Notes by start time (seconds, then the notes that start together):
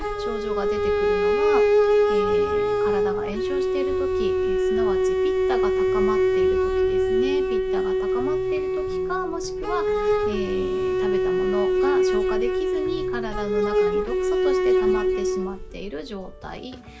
0.00 G#4
3.34 F#4
9.63 G#4
10.33 F#4
13.32 G#4
14.07 F#4